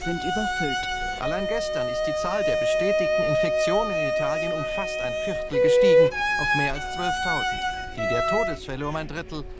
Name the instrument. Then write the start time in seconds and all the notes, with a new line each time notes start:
violin
0.00 F#5
1.21 D#5
5.53 B4
6.11 G#5
6.74 F#5
7.97 E5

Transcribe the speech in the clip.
sind überfüllt. Allein gestern ist die Zahl der bestätigten Infektionen in Italien um fast ein Viertel gestiegen, auf mehr als 12.000. Die der Todesfälle um ein Drittel,